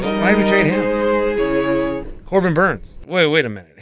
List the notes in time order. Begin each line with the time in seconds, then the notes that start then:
0.00 G3 D#4 A#4 D#5
0.69 G#3 G#4 C5
1.36 C#3 E4 C#5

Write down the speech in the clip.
Why did we trade him? Corbin Burnes. Wait, wait a minute.